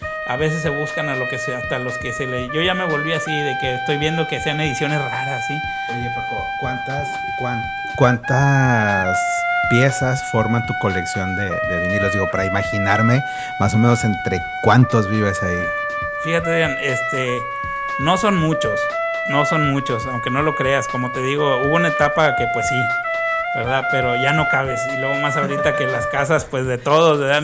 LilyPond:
\new Staff \with { instrumentName = "trumpet" } { \time 4/4 \tempo 4 = 73 dis''2. d''4 | g''1~ | g''2 gis''4 f''4 | fis''2 dis''4 e''4 |
fis''2 d''2 | e''4 cis''4. d''8 e''4 | cis''2 d''4 f''4 | e''8 f''16 g''16 f''4 e''4 d''4 | }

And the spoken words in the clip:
A veces se buscan a lo que sea, hasta los que se le... Yo ya me volví así, de que estoy viendo que sean ediciones raras, ¿sí? Oye, Paco, ¿cuántas, cuántas piezas forman tu colección de, de vinilos? Digo, para imaginarme más o menos entre cuántos vives ahí. Fíjate, este, no son muchos, no son muchos, aunque no lo creas. Como te digo, hubo una etapa que pues sí, ¿verdad? Pero ya no cabes. Y luego más ahorita que las casas, pues de todos, ¿verdad?